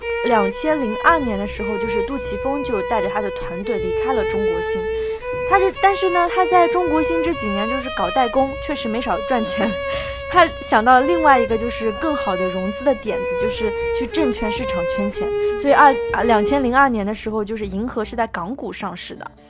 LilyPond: \new Staff \with { instrumentName = "violin" } { \time 4/4 \tempo 4 = 115 ais'4 b'2 ais'4 | b'2. a'4~ | a'2 b'4 cis''4 | ais'4 b'4 cis''4 dis''4 |
cis''1~ | cis''4 c''4 cis''2~ | cis''4 b'4 ais'4 gis'8 ais'8 | c''4 gis'4 ais'4 gis'4 | }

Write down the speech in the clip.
两千零二年的时候，就是杜琪峰就带着他的团队离开了中国星。他是，但是呢，他在中国星这几年就是搞代工，确实没少赚钱。他想到了另外一个就是更好的融资的点子，就是去证券市场圈钱。所以二啊，两千零二年的时候，就是银河是在港股上市的。